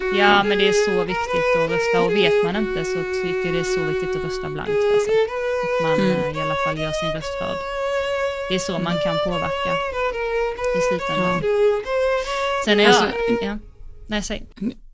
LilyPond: \new Staff \with { instrumentName = "violin" } { \time 4/4 \tempo 4 = 142 fis'4 gis'4. ais'8 b'4 | ais'4 gis'4 fis'2~ | fis'2. gis'4 | a'8 b'2~ b'8 cis''4 |
dis''4 cis''2.~ | cis''4 d''4 cis''4. b'8 | ais'4 b'4 cis''4 gis'4 | c''4 cis''4 gis'4 ais'4 | }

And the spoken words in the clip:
Ja, Bra. men det är så viktigt att rösta och vet man inte så tycker jag det är så viktigt att rösta blankt alltså. Att man Mm. eh, i alla fall gör sin röst hörd. Det är så man kan påverka i slutändan. Sen är jag, Alltså, ja, nej säg.